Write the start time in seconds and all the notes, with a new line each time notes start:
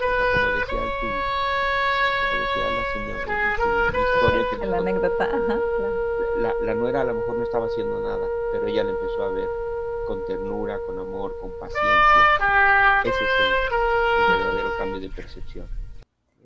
0.00 B4
0.68 C#5
3.27 G#4
3.58 A#4
3.93 B4
4.57 A#4
11.74 D5
12.39 G4
13.05 C5
13.70 A#4